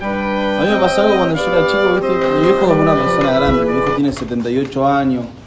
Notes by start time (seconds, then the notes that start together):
0.00 G3 D4 B4 G5
0.66 C4 D#5
1.34 B3 G4 D5 F5
1.99 C4 C5 D#5
2.65 G3 B4 D5
3.03 F3
3.32 E3 G#4 E5
3.67 D5